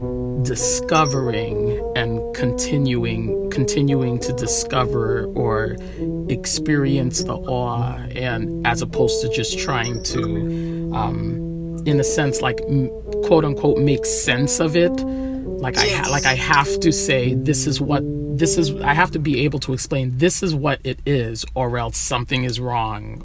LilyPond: \new Staff \with { instrumentName = "tuba" } { \time 4/4 \tempo 4 = 101 b,4 b4 ais8 gis8 ais4 | b4 f8 g8 gis8 ais8 b8 ais8 | gis8 g8 gis8 fis8 e8 fis8 dis8 e8 | fis4 b,4 e4 a4 |
fis4 e2. | a2 gis4 a4 | b4 c'4 fis2 | g4 c4 d4 g4 | }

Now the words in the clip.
discovering and continuing continuing to discover or experience the awe and as opposed to just trying to um, in a sense like quote unquote make sense of it like I ha- like I have to say this is what this is I have to be able to explain this is what it is or else something is wrong